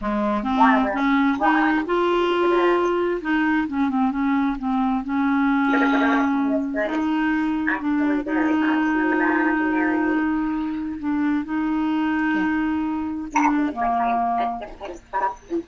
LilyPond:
\new Staff \with { instrumentName = "clarinet" } { \time 4/4 \tempo 4 = 131 gis4 c'4 cis'4 dis'4 | f'2. dis'4 | cis'8 c'8 cis'4 c'4 cis'4~ | cis'2. dis'4~ |
dis'4 d'4 dis'2~ | dis'1 | d'4 dis'2.~ | dis'4 d'4 ais2 | }